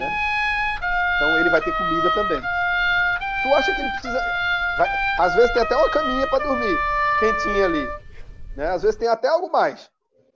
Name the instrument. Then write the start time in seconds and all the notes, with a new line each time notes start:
oboe
0.00 G#5
0.81 F5
1.60 D#5
2.42 F5
3.19 G5
4.03 F5
4.83 G5
5.20 F5
5.60 D#5
6.38 D5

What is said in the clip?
Né? Então ele vai ter comida também. Tu acha que ele precisa. Vai... Às vezes tem até uma caminha para dormir, quentinha ali. Né? Às vezes tem até algo mais.